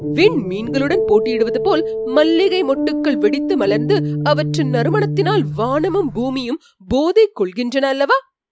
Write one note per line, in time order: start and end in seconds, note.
0.00 0.18 D3
0.18 0.41 E3
0.41 0.64 F#3
0.64 0.87 D3
0.90 2.73 A3
2.73 3.64 D4
3.64 5.47 D3